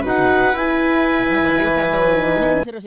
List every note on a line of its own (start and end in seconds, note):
0.00 0.53 D#4
0.00 0.55 F#4
0.00 2.63 B4
0.07 0.56 F#5
0.53 1.58 E4
0.53 2.11 E4
0.53 2.63 G#5
1.63 2.63 E3
2.11 2.63 D#4